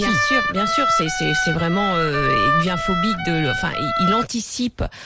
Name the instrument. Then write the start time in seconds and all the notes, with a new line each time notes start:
oboe
0.01 D5
0.54 E5
1.04 F#5
1.58 E5
2.12 D5
2.65 E5
3.17 F#5
3.72 E5